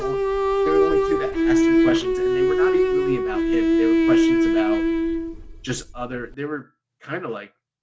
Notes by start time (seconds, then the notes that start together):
0.00 G4
1.34 E4
2.01 F#4
3.33 E4